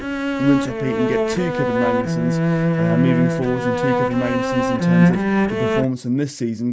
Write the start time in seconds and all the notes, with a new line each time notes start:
0.00 C#4
0.68 A3
1.37 B3
2.04 E3
3.44 B3
4.11 C4
4.79 F3
5.15 G3
5.49 A3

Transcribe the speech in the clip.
rinse repeat and get two Kevin Magnussens uh, moving forwards and two Kevin Magnussens in terms of the performance in this season